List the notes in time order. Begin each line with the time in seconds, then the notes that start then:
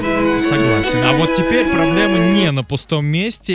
0.00 G#3 E4 B4 E5
0.24 F#5
0.42 A3 C#5
0.84 B3 D#4 B4
1.24 E4 G#5
1.46 D#4
1.67 C#4 C#5
1.89 B3
2.10 A3
2.32 G#3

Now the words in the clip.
Согласен. А вот теперь проблема не на пустом месте.